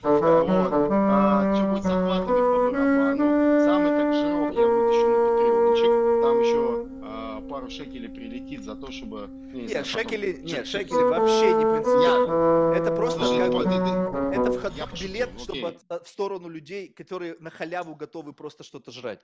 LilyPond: \new Staff \with { instrumentName = "bassoon" } { \time 4/4 \tempo 4 = 132 d8 e8 fis8 d8 g2 | fis4 b4 cis'4 d'4~ | d'2 ais2~ | ais2. c'4~ |
c'1~ | c'1 | b8 a4. b4 e4~ | e4 b,4 fis4 cis8 b,8 | }